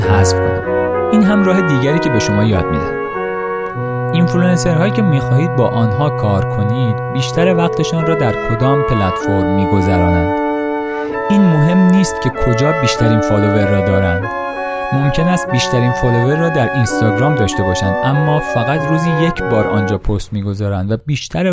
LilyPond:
<<
  \new Staff \with { instrumentName = "trumpet" } { \time 4/4 \tempo 4 = 96 fis'4. gis'8 ais'4 b'4 | cis''2 dis''2~ | dis''1~ | dis''8. e''4 cis''4 fis''4~ fis''16~ |
fis''4.~ fis''16 a''2 e''16~ | e''8. fis''2 gis''4~ gis''16~ | gis''8. a''4~ a''16 gis''4 fis''4 | a''4 gis''2 fis''4 | }
  \new Staff \with { instrumentName = "horn" } { \time 4/4 cis'4 dis'8 f'8 fis'2~ | fis'8 gis'8 ais'4 b'2~ | b'1~ | b'4.~ b'16 a'2~ a'16~ |
a'2.~ a'8. cis''16~ | cis''8. d''2 cis''4~ cis''16~ | cis''2. b'4 | cis''8 d''8 b'8 d''8 cis''8 b'8 ais'4 | }
  \new Staff \with { instrumentName = "trombone" } { \time 4/4 ais4 b4 cis'4 dis'4 | cis'4 fis'2.~ | fis'1~ | fis'8. e'2 d'4~ d'16~ |
d'4.~ d'16 e'2 a'16~ | a'4.~ a'16 b'4 f'8 fis'8.~ | fis'16 f'8 fis'2.~ fis'16~ | fis'2 f'4 cis'4 | }
  \new Staff \with { instrumentName = "tuba" } { \time 4/4 fis,4 fis2 dis4 | ais4 fis4 b,2~ | b,2.~ b,8. a16~ | a8. gis4 a4 d'4~ d'16~ |
d'4.~ d'16 cis'2 a16~ | a8. d'4 cis'8 b8 cis'4~ cis'16~ | cis'8. fis4~ fis16 cis'4 d'4 | cis'8 b8 cis'4 cis4 fis4 | }
>>